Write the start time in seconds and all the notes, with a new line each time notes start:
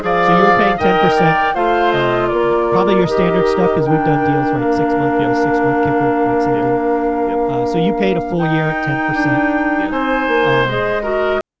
0.00 F3 G#4 D5 F5
0.77 D#3 A#4 D#5 G5
1.16 D5
1.54 A3 F4 C5 F5
1.91 D#5
2.28 A#3 A#4 D5
3.02 D#3 G4 D#5
3.84 D4 G5
4.57 A#3 F5
8.36 D#4 G5
9.13 D4
9.90 C4 C5 G#5
10.27 A#3
10.65 G#3 G#4 D#5
11.02 F#4 A#4